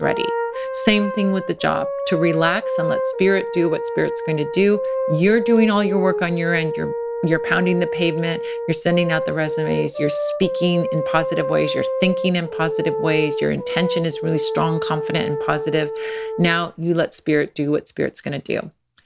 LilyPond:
\new Staff \with { instrumentName = "horn" } { \time 4/4 \tempo 4 = 115 ais'4 c''2 cis''4~ | cis''4 c''4 ais'2~ | ais'4 c''4 ais'4 gis'4 | ais'1~ |
ais'4 c''4 ais'4 d''4 | c''2.~ c''8. ais'16 | a'2 b'4 a'4~ | a'1 | }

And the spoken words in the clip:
ready. Same thing with the job to relax and let spirit do what spirit's going to do. You're doing all your work on your end. You're you're pounding the pavement, you're sending out the resumes, you're speaking in positive ways, you're thinking in positive ways, your intention is really strong, confident, and positive. Now you let spirit do what spirit's going to do.